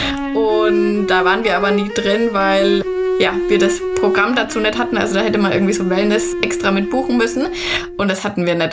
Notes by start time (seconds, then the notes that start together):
0.00 C#4
0.49 F4
0.94 F#4
1.43 G#4
1.89 A#4
2.37 D#4
2.58 F4
2.82 F#4
3.31 F4
3.78 F#4
4.28 C#4
4.47 D#4
4.73 F4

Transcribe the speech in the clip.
Und da waren wir aber nie drin, weil ja, wir das Programm dazu nicht hatten. Also da hätte man irgendwie so Wellness extra mit buchen müssen. Und das hatten wir nicht.